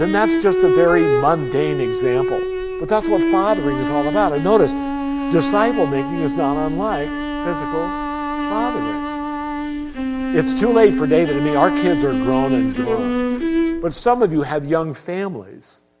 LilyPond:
\new Staff \with { instrumentName = "viola" } { \time 4/4 \tempo 4 = 139 dis'8 e'8 fis'4 gis'4 fis'4~ | fis'2. e'4 | d'2 cis'2~ | cis'1 |
d'1~ | d'2. c'4~ | c'2 d'2 | c'4. b16 a16 b4 e'4 | }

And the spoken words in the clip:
And that's just a very mundane example. But that's what fathering is all about. And notice, disciple making is not unlike physical fathering. It's too late for David and me. Our kids are grown and gone. But some of you have young families,